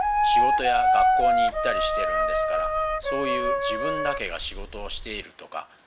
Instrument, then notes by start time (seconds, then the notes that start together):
flute
0.00 G#5
0.62 F#5
1.21 F5
1.52 D#5
3.03 C#5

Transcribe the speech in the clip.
仕事や学校に行ったりしてるんですからそういう自分だけが仕事をしているとか